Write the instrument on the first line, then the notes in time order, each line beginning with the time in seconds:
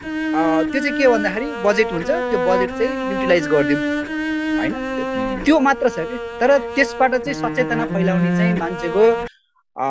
cello
0.02 D#4
0.68 D4
1.34 A#3
2.02 B3
2.69 C4
3.38 D4
4.06 D#4
4.70 C4
5.43 A#3
7.26 D#3
7.89 F3
8.59 A#3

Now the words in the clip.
त्यो चाहिँ के भन्दाखेरि बजेट हुन्छ त्यो बजेट चाहिँ युटिलाइज गरिदिउँ। होइन? त्यो मात्र छ कि? तर त्यसबाट चाहिँ सचेतना फैलाउने चाहिँ मान्छेको